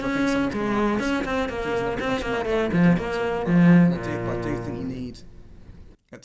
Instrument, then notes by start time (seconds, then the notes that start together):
cello
0.00 C#4
0.53 G#3
0.99 C#4
1.24 C4
1.48 A#3
1.99 C4
2.21 A#3
2.45 A3
2.72 F3
2.97 A#3
3.46 F3
3.93 A#2